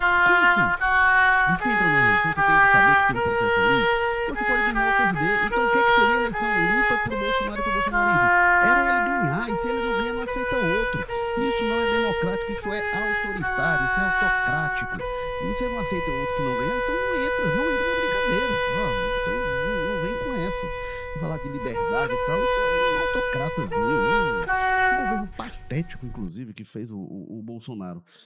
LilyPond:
\new Staff \with { instrumentName = "oboe" } { \time 4/4 \tempo 4 = 76 f'4 fis'4 gis'4 g'4 | ais'4. gis'8 g'8 gis'8 ais'4 | gis'4 c''8 cis''8 f'2 | ais'4 b'4 ais'2 |
gis'4 fis'2 b'4~ | b'1~ | b'2.~ b'8 ais'8 | b'2 ais'4 fis'4 | }